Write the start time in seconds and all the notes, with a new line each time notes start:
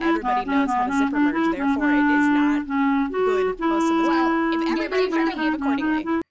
0.00 E4
0.21 B3
0.45 C#4
0.66 B3
0.87 C#4
1.11 D4
1.32 E4
1.56 C#4
1.77 D4
2.65 C#4
3.10 F#4
3.58 E4
4.88 F#4
5.08 E4
5.34 D#4
5.57 C#4
5.77 D#4
6.03 E4